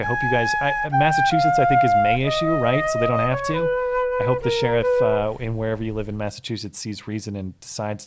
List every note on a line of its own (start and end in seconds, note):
0.00 0.88 G#5
0.91 1.30 G5
1.30 2.18 F5
2.23 3.31 D#5
3.31 3.53 C#5
3.53 4.40 B4
4.42 4.81 A#4
4.81 5.25 B4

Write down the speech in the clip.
I hope you guys. I, Massachusetts, I think, is May issue, right? So they don't have to. I hope the sheriff uh, in wherever you live in Massachusetts sees reason and decides